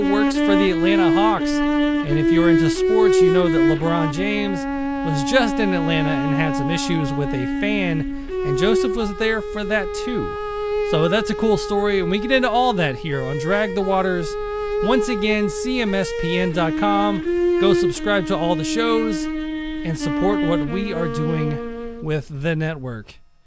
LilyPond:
\new Staff \with { instrumentName = "viola" } { \time 4/4 \tempo 4 = 87 cis'8 d'8 e'4 d'4 e'4 | fis'4 e'8 d'8 cis'2~ | cis'1 | fis'4 gis'2.~ |
gis'2. ais'4 | gis'2. ais'4 | dis'4 f'4 dis'2~ | dis'4 d'4 ais2 | }